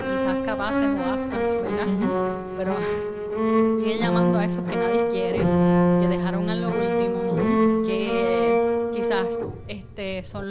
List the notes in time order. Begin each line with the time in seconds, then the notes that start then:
0.00 C4
0.67 C#4
0.97 C4
1.31 A#3
1.68 G#3
2.02 F#3
2.69 G#3
3.36 A3
4.01 F3
4.71 A#3
5.41 F3
6.71 A#3
7.39 A3
8.06 A#3